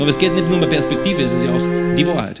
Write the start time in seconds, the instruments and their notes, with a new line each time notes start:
0.00 cello C3, viola E4, violin G4 C5
1.11 cello F3, viola F4, violin G#4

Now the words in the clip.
Aber es geht nicht nur um Perspektive, es ist ja auch die Wahrheit.